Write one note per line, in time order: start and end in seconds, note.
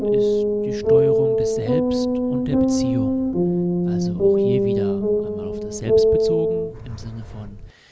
0.00 0.83 G#3
0.84 1.66 A3
1.66 2.49 B3
2.52 3.33 C4
3.33 4.17 F3
4.18 5.00 G3
5.00 5.84 G#3
5.87 6.70 A3